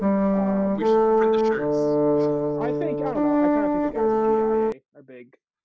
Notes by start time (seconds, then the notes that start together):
0.00 G3
0.79 A3
1.56 D3
3.13 D4
3.94 A3